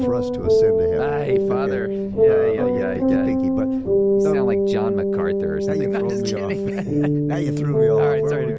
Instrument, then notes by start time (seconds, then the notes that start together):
tuba
0.00 B3
0.43 A3
1.26 G3
2.15 A3
2.58 B3
2.99 C4
3.85 G3
6.87 D3
7.71 A3